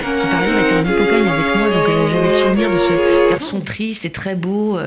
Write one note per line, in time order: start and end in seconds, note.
0.00 0.44 A#3
0.00 0.41 C#4
0.00 0.85 A#4
0.00 0.83 F#5
0.41 0.84 C4
0.41 0.83 D#4
0.83 1.69 C#4
0.83 1.06 F4
0.83 1.26 G#4
0.83 1.68 F5
1.06 1.26 F#4
1.26 2.11 G#4
1.26 2.10 C#5
1.70 2.54 G#3
1.70 2.54 D#5
2.11 2.53 F#4
2.11 2.56 C5
2.54 3.38 A#3
2.54 3.38 F4
2.54 2.97 A#4
2.54 3.38 C#5
2.97 3.38 G#4